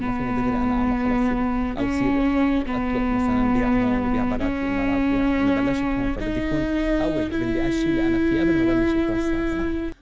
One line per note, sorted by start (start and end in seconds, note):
0.00 1.76 B3
1.76 2.65 C#4
2.66 4.39 B3
4.39 6.15 C#4
6.19 7.30 D#4
7.31 9.92 E4